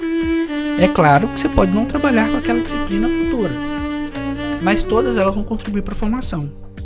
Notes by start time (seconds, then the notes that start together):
0.00 E4
0.48 D4
0.95 C#4
1.96 D4
2.42 E4
2.67 D4
2.89 E4
3.38 D4
4.12 C#4
4.36 D4
4.60 E4
4.83 F#4